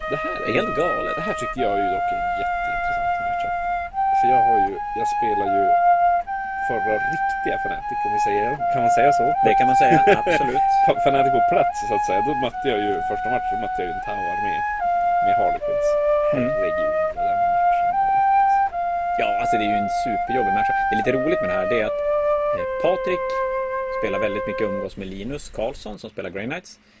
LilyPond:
\new Staff \with { instrumentName = "flute" } { \time 4/4 \tempo 4 = 77 dis''2 f''2~ | f''4 g''4 gis''4 f''4 | g''2 gis''4 f''4 | g''4 gis''8 g''8 f''4 gis''4 |
fis''2 gis''4 f''4 | d''4 dis''4 f''4 g''4 | f''2 g''4 dis''4 | d''4 c''2. | }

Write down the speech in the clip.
Det här Det är helt galet. Det här tycker jag är ju dock en jätteintressant matchup. För jag har ju, jag spelar ju förra riktiga Fnatic om vi säger Kan man säga så? Det kan man säga, absolut. Fnatic på plats så att säga. Då mötte jag ju första matchen då mötte jag ju en Tau-armé med Harlequins. Mm. Herregud vad den matchen var lätt alltså. Ja, alltså det är ju en superjobbig match. Det är lite roligt med det här, det är att eh, Patrik spelar väldigt mycket umgås med Linus Karlsson som spelar Grey Knights.